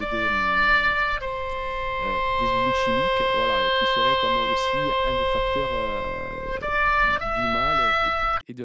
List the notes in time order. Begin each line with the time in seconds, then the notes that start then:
0.00 D5
1.20 C5
6.61 D5
7.19 E5